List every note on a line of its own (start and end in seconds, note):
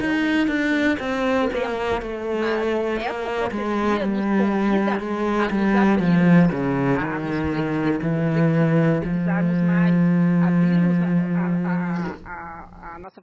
0.00 0.47 D#4
0.47 0.97 D4
0.99 1.49 C4
1.52 2.01 A#3
2.01 3.00 A3
3.00 3.50 A#3
3.50 4.00 G#3
4.00 4.99 G3
4.99 5.49 G#3
5.50 5.99 G3
5.99 6.49 F3
6.51 7.00 C#3
7.00 8.00 D#3
8.02 9.02 E3
9.04 12.04 F3